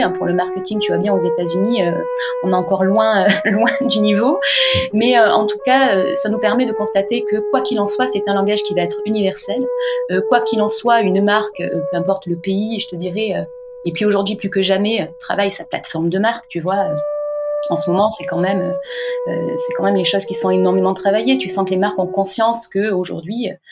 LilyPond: \new Staff \with { instrumentName = "horn" } { \time 4/4 \tempo 4 = 86 fis'4 gis'8 ais'8 b'2 | cis''8 dis''8 cis''4. c''8 gis'4 | cis''4 b'8 a'8 gis'2~ | gis'4. b'4 a'4 gis'8~ |
gis'8 cis''4 b'2~ b'8~ | b'1 | d''2 cis''4 b'4~ | b'4 ais'4 fis'2 | }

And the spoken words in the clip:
Hein, pour le marketing, tu vois bien, aux États-Unis, on est encore loin, loin du niveau. Mais en tout cas, ça nous permet de constater que, quoi qu'il en soit, c'est un langage qui va être universel. quoi qu'il en soit, une marque, peu importe le pays, je te dirais, et puis aujourd'hui, plus que jamais, euh, travaille sa plateforme de marque, tu vois. Euh, en ce moment, c'est quand même, euh, c'est quand même les choses qui sont énormément travaillées. Tu sens que les marques ont conscience que aujourd'hui,